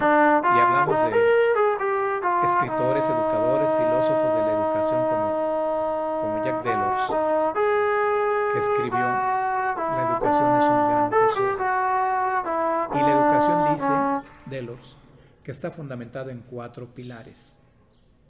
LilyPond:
\new Staff \with { instrumentName = "trombone" } { \time 4/4 \tempo 4 = 135 d'4 f'4 dis'8 ais'4 gis'8 | g'4 f'4 dis'2~ | dis'1~ | dis'2. fis'4 |
dis'4 gis'2. | fis'2 e'4 d'4~ | d'4 a'8 g'8 fis'2 | e'4 d'2 cis'4 | }